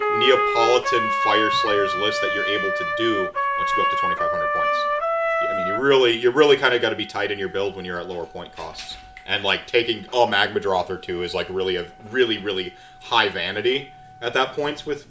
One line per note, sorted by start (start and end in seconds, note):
0.00 0.82 G#4
0.83 1.66 C#5
1.66 3.32 D5
3.34 4.17 C#5
4.17 5.00 D5
5.00 5.83 E5
5.83 14.98 F#5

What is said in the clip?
Neapolitan Fyreslayers list that you're able to do once you go up to 2,500 points. I mean, you really you really kind of got to be tight in your build when you're at lower point costs, and like taking a Magmadroth or two is like really a really really high vanity at that point with